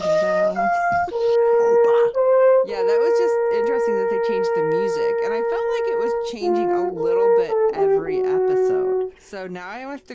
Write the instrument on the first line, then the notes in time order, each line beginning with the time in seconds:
horn
0.00 D#5
0.55 F5
1.11 A#4
2.14 C5
2.68 A#4
6.40 F4
6.96 A#4
7.48 A4
7.77 G4
8.04 F#4